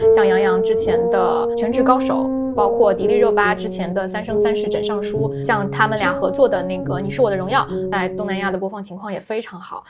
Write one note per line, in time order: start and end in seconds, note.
0.00 0.85 A3
0.86 1.71 A#3
1.72 2.56 C4
2.56 2.99 A#3
3.00 3.42 G#3
3.42 4.28 F#3
4.29 5.14 G#3
5.15 6.00 C#3
6.02 6.84 C#4
6.84 7.69 C#3
7.69 8.54 F#3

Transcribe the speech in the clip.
像杨洋之前的《全职高手》。包括迪丽热巴之前的《三生三世枕上书》，像他们俩合作的那个《你是我的荣耀》，在东南亚的播放情况也非常好。